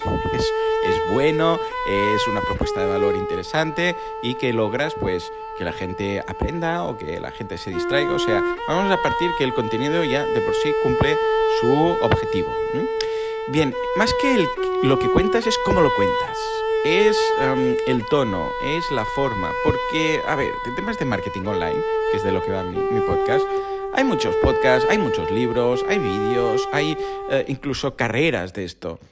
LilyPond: \new Staff \with { instrumentName = "violin" } { \time 4/4 \tempo 4 = 70 a'2 b'4 gis'4 | a'1~ | a'4 f'4 ais'4 a'4~ | a'1 |
b'4 fis'4 b'4 a'4~ | a'4 b'2.~ | b'4 a'4. g'4. | a'2 g'2 | }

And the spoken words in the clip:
es, es, bueno, es una propuesta de valor interesante y que logras pues que la gente aprenda o que la gente se distraiga. O sea, vamos a partir que el contenido ya de por sí cumple su objetivo. Bien, más que lo que cuentas es cómo lo cuentas es em, el tono, es la forma, porque, a ver, de temas de marketing online, que es de lo que va mi, mi podcast, hay muchos podcasts, hay muchos libros, hay vídeos, hay eh, incluso carreras de esto.